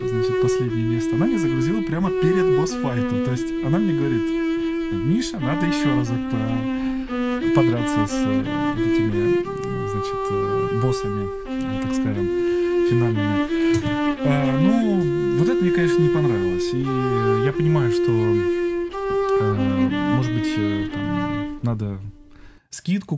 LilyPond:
\new Staff \with { instrumentName = "viola" } { \time 4/4 \tempo 4 = 89 fis'4 e'2 fis'4 | b4 e'2. | d'4 c'4. b8 e'8 d'8 | c'8 d'8 e'8 f'8 g'2~ |
g'4 c'4 f'4. d'8 | e'8 d'8 c'4 f'2~ | f'4 g'4 f'2 | g'4 c'8 d'8 dis'4 d'4 | }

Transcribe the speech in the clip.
значит, последнее место, она мне загрузила прямо перед босс-файтом. То есть она мне говорит, Миша, надо еще разок по подраться с э, вот этими, значит, э, боссами, так скажем, финальными. Ну, вот это мне, конечно, не понравилось. И я понимаю, что, может быть, там надо скидку